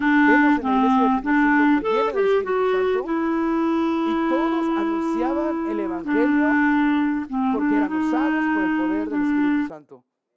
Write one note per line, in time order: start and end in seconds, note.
0.00 0.60 D4
0.61 1.21 C4
1.22 1.81 D4
1.81 2.12 A4
2.13 2.43 G4
2.43 3.03 F#4
3.04 6.04 E4
6.04 7.25 D4
7.29 7.56 C4
7.56 7.87 D4
7.87 9.07 D#4
9.07 9.68 D4